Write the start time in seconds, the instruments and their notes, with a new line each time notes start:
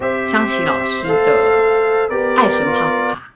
0.00 tuba C4, trombone G4, horn C5, trumpet E5
1.04 tuba A3, trombone A4, trumpet F5
2.09 tuba B3, trombone G4, horn A#4, trumpet D5
2.64 trombone F4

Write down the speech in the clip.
香琪老师的《爱神怕不怕》。